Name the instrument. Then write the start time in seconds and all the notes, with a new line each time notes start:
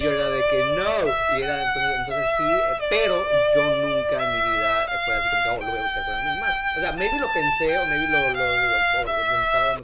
violin
0.00 D5
1.05 E5
1.41 F#5
2.10 E5
2.79 D5
4.18 E5
4.87 F5
5.60 G5
6.97 A5
7.67 G5
8.34 F5
9.06 E5